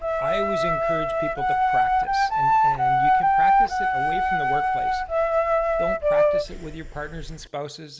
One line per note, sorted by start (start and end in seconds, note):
0.00 1.35 E5
1.35 2.04 F#5
2.06 2.29 G5
2.29 2.75 A5
2.76 3.21 F#5
3.21 3.67 G5
3.68 5.07 F#5
5.08 6.00 E5
6.01 6.47 D5